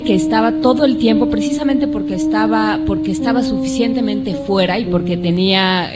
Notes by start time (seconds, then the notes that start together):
0.00 D#4
1.06 D4
2.12 D#4
3.19 C4
4.30 C#4
4.85 F3